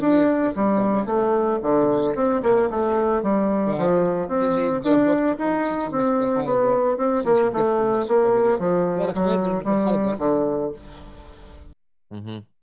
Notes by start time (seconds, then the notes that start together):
0.00 D4
0.55 G3
1.05 A3
1.62 D3
2.15 C4
2.42 A#3
2.70 A3
3.22 G3
3.77 F3
4.28 C4
4.83 D4
5.38 D#4
5.91 C4
6.44 B3
6.97 C4
7.24 A#3
7.52 A3
8.07 A#3
8.59 F3
9.14 F#3
9.63 G3
10.18 D3